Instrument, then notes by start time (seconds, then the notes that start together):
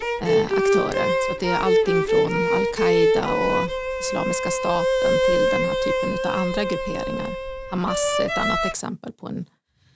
violin
0.00 A#4
0.24 A4
0.49 G4
0.92 C5
1.42 A#4
1.64 A4
1.85 G4
2.07 A4
2.27 A#4
2.76 A4
3.23 B4
3.68 C5
7.87 D5
8.28 E5